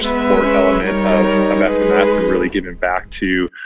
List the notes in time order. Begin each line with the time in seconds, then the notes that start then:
0.00 G#3 B3 B4 E5
0.42 C#4
0.83 G3 D#4 A#4 C#5
1.64 G#3 G#4 B4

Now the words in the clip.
support element of of FMF and really giving back to